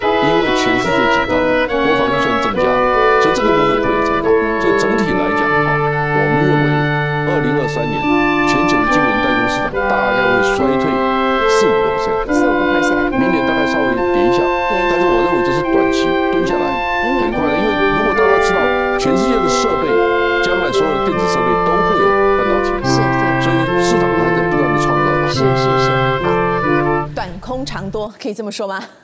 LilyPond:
<<
  \new Staff \with { instrumentName = "oboe" } { \time 4/4 \tempo 4 = 71 e''2 fis''8 e''8 d''4 | e''8 d''8 cis''4 d''4 fis''4~ | fis''4 a''4. g''4 f''8~ | f''8 e''2 f''4 g''8~ |
g''8 a''2 g''4 a''8~ | a''8 g''4 f''4 e''4 f''8~ | f''8 e''8 d''2 c''4~ | c''4 d''4 e''4 d''4 | }
  \new Staff \with { instrumentName = "oboe" } { \time 4/4 b'4 ais'8 b'8 cis''4 b'4~ | b'4 a'2.~ | a'4. d''2 b'8~ | b'8 c''2 b'4 c''8~ |
c''1~ | c''8 d''2 c''4.~ | c''2 b'4 g'4 | a'4. b'8 c''4. b'16 a'16 | }
  \new Staff \with { instrumentName = "saxophone" } { \time 4/4 gis'8 fis'8 e'8 dis'8 cis'4 fis'4 | e'2 d'2~ | d'4. f'4 d'4 g'8~ | g'4. a'4 f'4 e'8~ |
e'8 f'2 g'4 f'8~ | f'8 d'4 g'2 f'8~ | f'8 g'8 a'4 g'8 f'8 e'4 | f'2 g'4 a'8 f'8 | }
  \new Staff \with { instrumentName = "tuba" } { \time 4/4 e'8 dis'8 cis'8 b8 ais4 b8 a8 | gis4 a8 g8 fis8 d4.~ | d4. d'4 b4 g8~ | g8 c'4 a4 d'4 c'8~ |
c'8 f'2 e'4 f'8~ | f'8 b8 g8 a8 b8 c'8 b8 a8~ | a8 g8 f4 g4 c4 | f8 e8 d4 c4 f8 d8 | }
>>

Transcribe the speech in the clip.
因为全世界紧张了，国防预算增加了，所以这个部分会有成长。所以整体来讲哈，我们认为二零二三年全球的晶圆代工市场大概会衰退 四五个 percent，四五个 percent，明年大概稍微跌一下，跌一下。但是我认为这是短期蹲下来，很快的，因为如果大家知道全世界的设备，将来所有的电子设备都会有半导体嘛，是对，所以市场它还在不断的创造当中。是是是，好，短空长多，可以这么说吗？